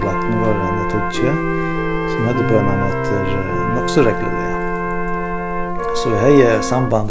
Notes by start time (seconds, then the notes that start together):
0.00 F3 F4 A4 C5
1.14 E3 G4
1.74 A4
2.30 C3 F4 A#4
2.89 E4
3.44 F3 F4 A4
5.76 A#3 A#4 C#5
6.34 C4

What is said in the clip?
Lakten och Göran i Tudje som hade bönamöter uh, nok så reguljärt. Så hej är samband